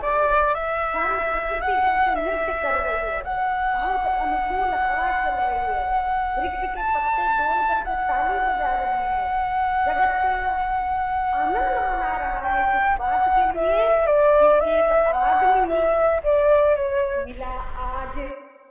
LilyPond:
\new Staff \with { instrumentName = "flute" } { \time 4/4 \tempo 4 = 111 d''4 e''2 fis''4 | e''2 fis''2~ | fis''1~ | fis''8 a''2 fis''4.~ |
fis''1~ | fis''2. g''4 | fis''4 e''4 d''4 e''4 | fis''4 e''4 d''4 cis''4 | }